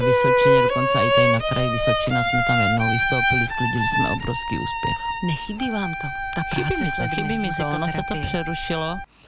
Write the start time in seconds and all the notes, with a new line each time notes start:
0.00 B4
0.69 C#5
1.40 D#5
2.10 F5
2.78 G5
3.49 A5
4.19 A#5
5.58 G5